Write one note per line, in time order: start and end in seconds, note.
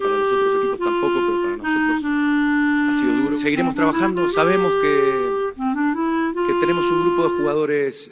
0.00 0.78 G4
0.78 1.58 F4
1.61 2.00 D#4
2.00 3.51 D4
3.53 3.73 C4
3.73 3.91 D4
3.91 4.11 E4
4.13 4.32 F4
4.32 5.53 G4
5.56 5.74 C4
5.74 5.94 D4
5.94 6.33 E4
6.33 7.54 F4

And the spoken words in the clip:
para los otros equipos tampoco, pero para nosotros ha sido duro. Seguiremos trabajando, sabemos que que tenemos un grupo de jugadores